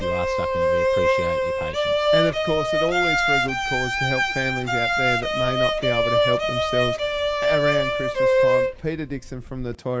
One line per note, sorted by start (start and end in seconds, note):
0.00 1.73 C5
1.73 2.31 D5
2.32 2.91 D#5
2.91 3.47 F5
3.47 4.64 G5
4.66 5.22 F5
5.22 5.80 D#5
5.82 6.39 D5
6.39 6.97 D#5
6.98 8.14 D5
8.14 8.72 C5